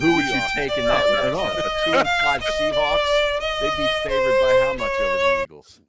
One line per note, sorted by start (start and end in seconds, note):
0.00 0.67 G5
0.68 1.36 D5
1.38 2.04 D#5
2.04 2.38 F5
2.40 2.72 D#5
2.72 3.40 D5
3.40 4.08 D#5
4.08 4.76 C5
4.78 5.45 C#5